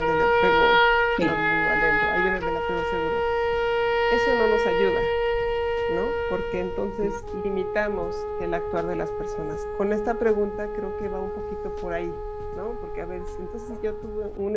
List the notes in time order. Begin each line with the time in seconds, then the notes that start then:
0.00 A#4
1.20 G#4
2.41 A#4
7.21 G#4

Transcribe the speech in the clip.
el del apego ambivalente, ahí viene el del apego seguro. Eso no nos ayuda, ¿no? Porque entonces limitamos el actuar de las personas. Con esta pregunta creo que va un poquito por ahí, ¿no? Porque a ver, si entonces yo tuve un